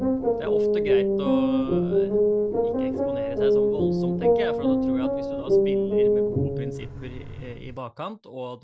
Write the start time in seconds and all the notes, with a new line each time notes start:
0.00 C4
0.23 A#3
0.44 G#3
0.85 G3
1.25 C4
1.69 F3
1.90 G3
2.09 G#3
2.53 A#3
2.73 C4
2.96 C#4
3.35 G#3
3.78 F3
4.22 A#3
4.62 C4
5.02 C#4
5.48 G3
5.89 G#3
6.35 C#3